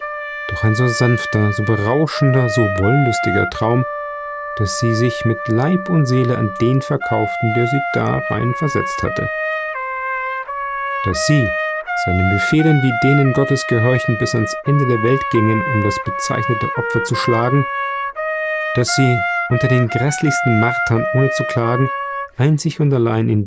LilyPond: \new Staff \with { instrumentName = "trumpet" } { \time 4/4 \tempo 4 = 86 d''2. dis''4 | f''4 d''2.~ | d''2 f''4. dis''8 | cis''4 dis''4 c''4 cis''4 |
dis''4 f''4 fis''8 f''8 dis''4~ | dis''4 cis''4 c''4 cis''4 | ais'8 c''8 cis''4 dis''4 f''4 | dis''8 f''16 fis''16 f''4 dis''4 cis''4 | }